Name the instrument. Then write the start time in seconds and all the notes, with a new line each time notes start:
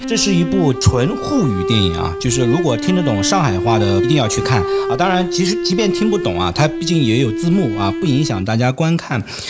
viola
0.00 C4
0.72 G4
2.29 F4
2.66 D4
3.45 F4
4.22 G4
4.99 F4
6.55 E4